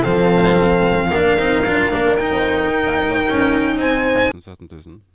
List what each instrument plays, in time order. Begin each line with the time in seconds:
0.00 double bass F3, cello C4, horn A4, violin F5
1.09 double bass A#3, cello D4, horn A#4
1.38 double bass C4, cello D#4
1.66 double bass D4, cello F4
1.91 double bass A#3, cello D4
2.16 cello D#4, double bass D#4, violin G5
3.28 double bass C#4
3.76 double bass C4, horn C5, violin G#5